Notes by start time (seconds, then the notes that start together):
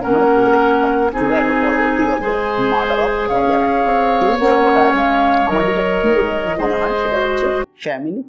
0.00 A#3 C#4 A#4 F#5
1.12 C4 D#4 G#4 G#5
2.20 G#3 G#4 C5
3.28 C#4 C#5 F5
3.84 C4
4.38 A#3 C#4 F#5
4.93 G#3 F5
5.48 F#3 A#4 D#5
6.02 D#3
6.57 G#3 G#4 C5
7.11 F#4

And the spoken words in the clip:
আপনারা পড়ে দেখতে পারেন। চলে আসব পরবর্তী গল্পে মার্ডার অফ রজার অ্যাক্রড এই গল্পটায় আমার যেটা কি এলিমেন্ট মনে হয়, সেটা হচ্ছে ফ্যামিলি